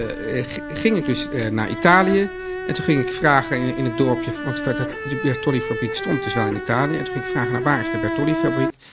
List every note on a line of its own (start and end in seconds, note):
0.02 1.63 D4
1.63 2.17 E4
2.18 3.25 F#4
3.25 4.34 E4
4.34 4.88 D4
4.92 5.96 A4
5.96 6.50 G4
6.54 7.61 F#4
7.61 8.70 E4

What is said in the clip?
ging ik dus naar Italië. En toen ging ik vragen in, in het dorpje, want de Bertolli-fabriek stond dus wel in Italië. En toen ging ik vragen, naar waar is de Bertolli-fabriek?